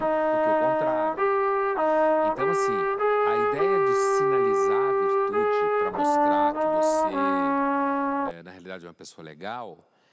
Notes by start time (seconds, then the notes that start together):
0.00 D#4
1.17 G4
1.77 D#4
2.38 G4
2.98 G#4
3.56 G4
5.32 G#4
5.97 D4
6.54 D#4
7.12 C#4